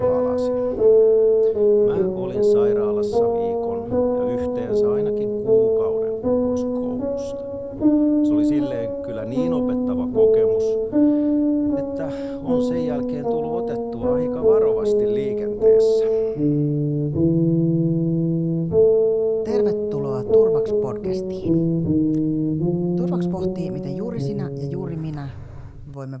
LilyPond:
\new Staff \with { instrumentName = "tuba" } { \time 4/4 \tempo 4 = 77 b4 a4 gis8 fis8 gis4 | ais4 b4 gis4 a4 | b4 cis'4 d'4 cis'4 | b4 a4 d'4 cis'4 |
b4 ais4 b8 a8 gis4 | a4 d4 e2 | a4 gis4 a8 gis8 fis8 e8 | dis4 f4 fis4 cis4 | }